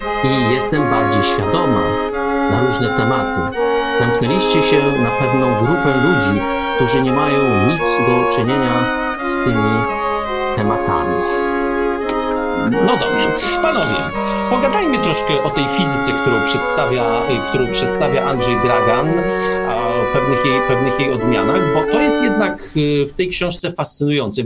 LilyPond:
<<
  \new Staff \with { instrumentName = "oboe" } { \time 4/4 \tempo 4 = 85 dis''4 cis''4 dis''4 f''4~ | f''4 fis''4 gis''2 | f''4 g''4 gis''2 | fis''4 f''4 dis''4 cis''4~ |
cis''4 dis''8 f''8 fis''4 f''4 | dis''2 f''2 | fis''4. e''8 d''4 cis''4 | d''2 e''4 fis''4 | }
  \new Staff \with { instrumentName = "viola" } { \time 4/4 c''4 gis'2.~ | gis'4 ais'4 gis'4 c''4 | cis''2 dis''4 cis''4 | dis''4. cis''4 c''8 gis'4~ |
gis'2 ais'8 c''8 cis''4~ | cis''4 c''4 cis''2~ | cis''4 ais'4 b'4 ais'4 | b'2 a'2 | }
  \new Staff \with { instrumentName = "saxophone" } { \time 4/4 gis'4 f'4 dis'4 cis'4 | c'4 cis'4 dis'4 gis'4~ | gis'4 ais'4 gis'8 fis'8 f'4 | dis'4 f'8 gis'4 fis'8 f'4~ |
f'4 dis'4 cis'8 dis'8 f'8 cis'8 | ais'4 gis'2. | cis'4 fis'2.~ | fis'4 g'4 e'4 d'4 | }
  \new Staff \with { instrumentName = "bassoon" } { \time 4/4 gis4 cis'4 c'4 cis'4 | c'4 ais4 c'4 gis4 | cis'4. ais8 c'4 ais4 | c'4 cis'4 gis4 cis4 |
cis'4 c'4 ais4 gis4 | g4 gis4 cis'4. b8 | ais8 gis8 fis4 b4 fis4 | b2 cis'4 d'4 | }
>>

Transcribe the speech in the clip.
i jestem bardziej świadoma na różne tematy. Zamknęliście się na pewną grupę ludzi, którzy nie mają nic do czynienia z tymi tematami. No dobra. Panowie, pogadajmy troszkę o tej fizyce, którą przedstawia, y, którą przedstawia Andrzej Dragan, o pewnych jej, pewnych jej odmianach, bo to jest jednak y, w tej książce fascynujące.